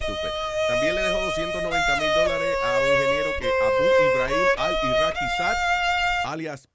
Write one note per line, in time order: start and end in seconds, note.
0.00 1.71 D#5
1.71 1.99 F5
1.99 2.26 D#5
2.26 3.41 C#5
3.41 4.27 C5
4.28 4.56 C#5
4.57 5.14 D#5
5.14 6.27 F5